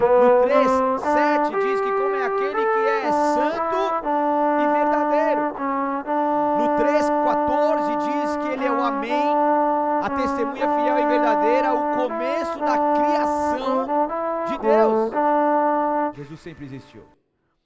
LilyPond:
\new Staff \with { instrumentName = "trombone" } { \time 4/4 \tempo 4 = 119 b4 c'4 d'4 g'4~ | g'4 a'4 d'4 e'4 | d'2. cis'4 | d'1~ |
d'4 cis'4 d'2 | cis'4 d'2. | e'4 d'2 c'8 d'8 | e'4 a4 d'2 | }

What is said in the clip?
No 3:7 diz que como é aquele que é santo e verdadeiro. No 3,14 diz que ele é o Amém, a testemunha fiel e verdadeira, o começo da criação de Deus. Jesus sempre existiu.